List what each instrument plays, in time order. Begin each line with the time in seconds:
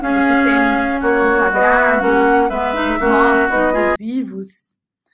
0.00 clarinet C#4, bassoon C#4, oboe G#4, flute F5
1.00 bassoon A#3, oboe F#4, flute C#5
1.52 clarinet B3, bassoon B3, flute D#5
1.76 flute E5
1.99 bassoon A#3, clarinet C#4, flute F#5
2.49 bassoon G#3, clarinet B3, oboe B4, flute E5
2.73 clarinet D#4
2.99 bassoon A#3, clarinet C#4, oboe F#4
3.49 bassoon B3, clarinet D#4, flute D#5
3.72 clarinet F4, oboe G#4